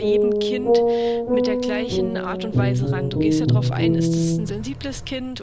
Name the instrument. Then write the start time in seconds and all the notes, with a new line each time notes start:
tuba
0.00 G#3
0.65 A#3
1.27 B3
1.90 F#3
2.53 B2
2.81 C#3
3.15 D#3
3.45 B2
3.78 E3